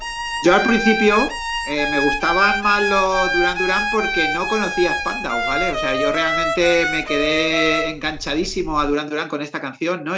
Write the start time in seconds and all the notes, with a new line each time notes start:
0.00 A#5
0.44 G5
1.08 G#5
1.29 A#5
1.77 G#5
2.20 G5
2.62 G#5
3.11 G5
3.55 G#5
3.97 G5
4.39 G#5
5.29 F5
5.72 D#5
6.13 E5
6.61 F#5
7.06 D#5
7.51 E5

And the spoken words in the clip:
Yo al principio eh, me gustaban más los Duran Duran porque no conocía Spandau, ¿vale? O sea, yo realmente me quedé enganchadísimo a Duran Duran con esta canción, ¿no?